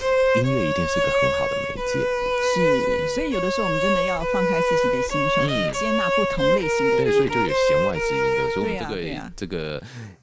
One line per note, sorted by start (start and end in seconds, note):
0.00 0.43 C5
0.43 1.76 C#5
1.76 3.30 B4
3.31 4.19 C#5
4.20 5.08 B4
5.09 5.48 C#5
5.48 5.70 D#5
5.73 6.37 C#5
6.37 6.59 C5
6.61 7.04 A#4
7.04 7.27 G#4
7.28 7.48 A#4
7.48 7.92 C5
7.93 8.81 A#4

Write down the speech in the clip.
音乐一定是个很好的媒介，是，所以有的时候我们真的要放开自己的心胸，去接纳不同类型的。对，所以就有弦外之音这个，所以我们这个这个